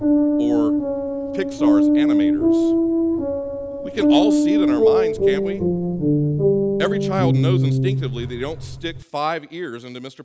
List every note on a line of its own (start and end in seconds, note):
0.00 0.78 D4
0.78 1.58 C#4
1.58 2.38 D4
2.40 3.17 E4
3.17 3.97 C#4
3.99 4.77 D4
4.77 5.17 A3
5.19 5.59 G3
5.59 5.99 F3
5.99 6.38 D3
6.38 7.17 G3
7.17 7.97 C3